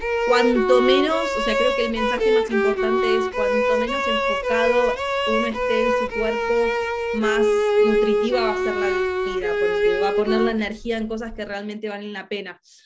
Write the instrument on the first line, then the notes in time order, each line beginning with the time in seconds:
violin
0.00 A#4
0.55 F#4
1.08 C#5
1.95 B4
2.18 A4
2.51 G4
2.76 F#4
3.32 B4
3.87 C#5
4.42 B4
4.96 C#5
5.53 B4
6.09 A#4
7.20 G#4
8.30 F#4
9.41 G#4
10.26 F#4